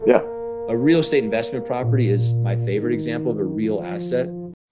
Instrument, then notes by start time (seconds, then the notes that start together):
tuba
0.00 A#3
1.81 A#2
2.73 D#3
3.62 F3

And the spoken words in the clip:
Yeah. A real estate investment property is my favorite example of a real asset.